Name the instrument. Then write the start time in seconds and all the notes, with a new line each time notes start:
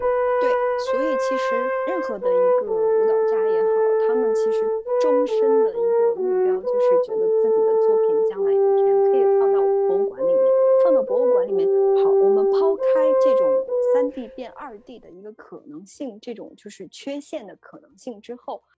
horn
0.00 B4
0.86 C5
2.21 B4
2.67 A4
4.85 B4
5.28 A4
5.73 A#4
6.16 F#4
6.63 B4
7.07 A4
8.35 G4
10.17 C5
11.07 B4
11.47 G4
12.78 C5
13.68 B4